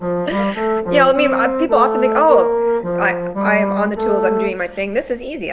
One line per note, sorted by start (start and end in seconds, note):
0.00 0.28 F3
0.30 0.54 G3
0.54 0.82 A3
0.85 1.13 F3
1.13 1.68 C4
1.68 2.24 A3
2.27 2.82 A#3
2.82 3.34 F3
3.34 3.90 G3
3.95 4.51 A3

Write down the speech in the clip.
Yeah i mean uh, people often think oh I I am on the tools. I'm doing my thing. This is easy.